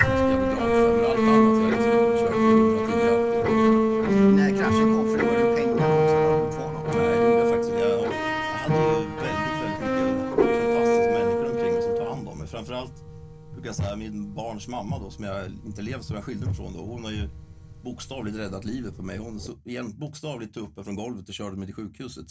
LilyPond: \new Staff \with { instrumentName = "double bass" } { \time 4/4 \tempo 4 = 104 c'4 ais4 a4 ais4 | a4 ais4 a4 g4 | a4 ais4 dis2 | ais2 dis'4 dis4 |
dis'4 c'4 ais2~ | ais4 dis2.~ | dis1~ | dis1 | }